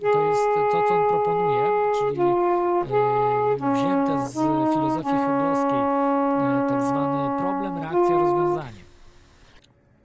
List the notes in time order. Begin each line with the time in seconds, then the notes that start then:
0.00 G#4
2.13 F4
2.89 G#4
3.56 C#4
4.32 D#4
5.00 C#4
7.88 F4